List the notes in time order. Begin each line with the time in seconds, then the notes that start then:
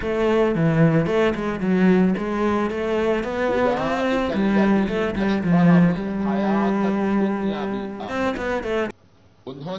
0.01 A3
0.55 E3
1.06 A3
1.35 G#3
1.60 F#3
2.17 G#3
2.70 A3
3.23 B3
3.77 C4
4.33 G3
4.87 A3
5.15 G3
5.43 F3
5.95 G3
8.08 C4
8.36 B3
8.63 A3